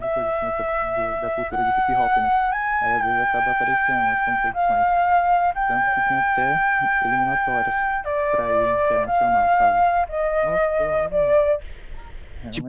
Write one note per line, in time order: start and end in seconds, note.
0.00 1.51 E5
1.51 2.51 F#5
2.52 3.01 G#5
3.01 4.52 G5
4.53 5.54 F5
5.54 8.04 G5
8.04 9.05 D5
9.06 10.07 F5
10.08 11.09 D#5
11.10 11.61 D5